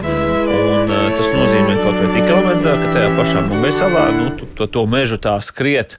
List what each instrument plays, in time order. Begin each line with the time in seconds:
0.00 cello G#3, viola E4, violin B4 E5
0.46 violin D5
0.87 cello A3, violin A4 C#5
1.34 cello G3
1.74 cello F#3, viola D4, violin D5
2.61 cello E3, violin G4 E5
3.05 viola C#4
3.50 cello D3, viola D4, violin F#4 F#5
3.95 violin E4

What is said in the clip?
Mm. Un, uh, tas nozīmē kaut vai tik elementāri, ka tajā pašā Mongaisalā nu, to, to mežu tā skriet.